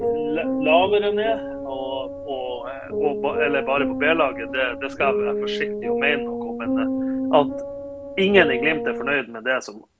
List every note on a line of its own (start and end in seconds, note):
0.00 0.41 A#3
0.41 0.83 C4
0.83 1.24 G#3
1.24 2.90 C#4
2.90 3.31 G#3
3.32 3.74 A#3
3.77 4.15 C4
4.15 4.98 C#4
5.00 5.82 G#3
5.82 6.64 A#3
6.64 7.47 C4
7.47 8.31 C#4
8.33 9.14 A#3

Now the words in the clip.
lavere ned, og, og, og, eller bare på B-laget, det, det, skal jeg være forsiktig å mene noe om. Men eh, at ingen i Glimt er fornøyd med det som